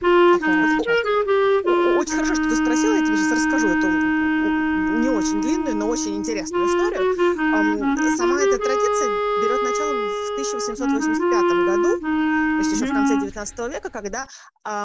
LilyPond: \new Staff \with { instrumentName = "clarinet" } { \time 4/4 \tempo 4 = 145 f'4 dis'4 ais'8 gis'8 g'4 | f'4 dis'2.~ | dis'1~ | dis'2.~ dis'8. f'16~ |
f'8. fis'8 f'8 dis'4 cis'8 dis'8 f'16~ | f'16 g'8 gis'2.~ gis'16~ | gis'2 cis'8 dis'8 f'4~ | f'4 dis'2 cis'4 | }